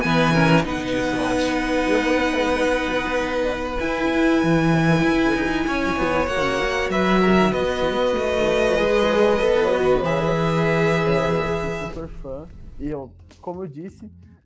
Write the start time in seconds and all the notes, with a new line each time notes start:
0.00 E3 B3 B4 G#5
0.33 C#4 A#4
0.63 B3 D#4 B4 F#5
3.79 E4 G#5
4.42 E3
5.02 E4
5.35 D#4
5.67 C#4 C#5
5.96 B3
6.27 A#3 F#4 F#5
6.89 F#3 B4 E5
7.20 A#4
7.52 B3 B4 D#5
8.17 A3
8.75 G#3 G#4
9.39 B3 A4
9.70 F#4
10.01 E3 G#4 E5